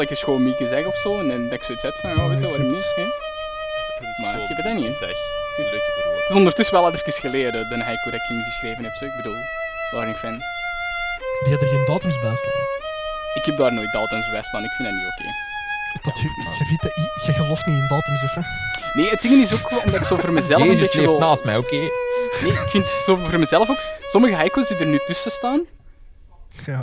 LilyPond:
\new Staff \with { instrumentName = "violin" } { \time 4/4 \tempo 4 = 75 d''2 dis''4 d''4 | dis''4 f''4 d''2~ | d''4 f''2 e''4~ | e''4 f''4 c''4 cis''4 |
dis''4 f''4 fis''4 gis''4 | ais''4 dis''4 e''4 fis''8 e''8 | dis''4 cis''2 b'4 | cis''4 dis''4 cis''2 | }